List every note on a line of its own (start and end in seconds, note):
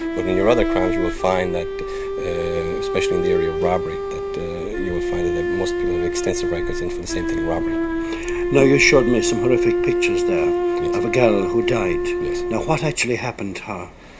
0.00 1.17 E4
1.18 4.71 G4
4.71 7.06 F4
7.08 8.22 E4
8.22 12.93 F4